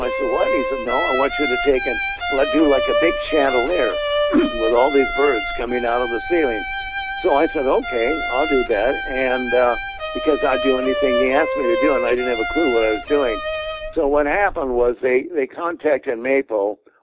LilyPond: \new Staff \with { instrumentName = "violin" } { \time 4/4 \tempo 4 = 138 c''2 e''4 f''4 | g''4 f''8 dis''8 d''4. dis''8 | f''8 dis''8 d''4 dis''4 f''4~ | f''4 g''2.~ |
g''2 f''2 | g''2. dis''4~ | dis''4 d''4 c''2 | f''2 dis''2 | }